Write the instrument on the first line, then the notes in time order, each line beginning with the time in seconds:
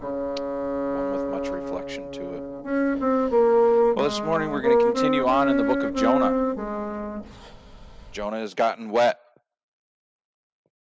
bassoon
0.00 C#3
2.63 C#4
2.99 C4
3.30 A#3
3.95 G#3
4.62 A#3
4.93 C4
5.27 C#4
5.93 C4
6.55 G#3